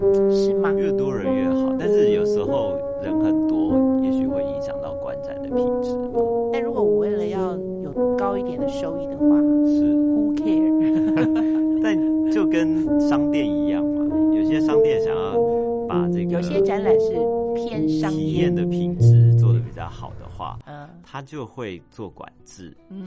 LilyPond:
\new Staff \with { instrumentName = "tuba" } { \time 4/4 \tempo 4 = 98 g2 c'4 gis4 | cis'4 dis'4 c'4 cis'4~ | cis'4 b4 ais4 gis4 | fis4 b4 cis'4 d'4~ |
d'4 dis'2.~ | dis'4 d'2 dis'4 | a4 ais4 f4 g8 a8 | ais4 dis4 f4 ais,4 | }